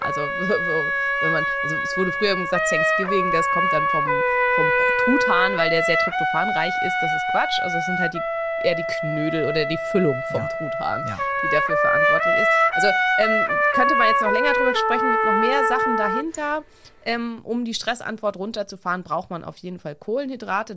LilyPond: \new Staff \with { instrumentName = "trumpet" } { \time 4/4 \tempo 4 = 118 cis''1~ | cis''4 dis''4 cis''2 | b'2. e''4 | fis''1 |
e''1~ | e''2 cis''4 d''4 | e''4 fis''4 e''8 d''8 cis''4 | b'4 a'2. | }